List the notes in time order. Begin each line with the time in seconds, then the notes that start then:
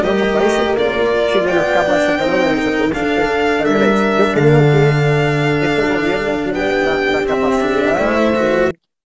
0.00 G3 G4 A#4 D#5
0.38 A3
0.73 A#3 F4 D5
1.47 B3 D5 G5
1.85 D4
2.18 C4 D#4 C5
2.56 A#4
2.93 D4 A4 F5
3.64 G3 A#4 E5
4.35 D3 A4 F5
5.83 D4
6.52 B3 G4 G5
7.22 C4 E5
7.60 D4
7.97 A3 E4 C5
8.35 F#4